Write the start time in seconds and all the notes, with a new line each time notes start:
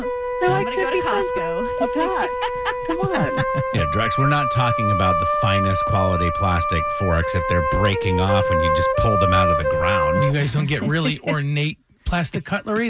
0.00 B4
3.08 C5
3.77 D5
7.21 C5
7.92 A#4
8.27 C5
8.93 D5
9.63 C5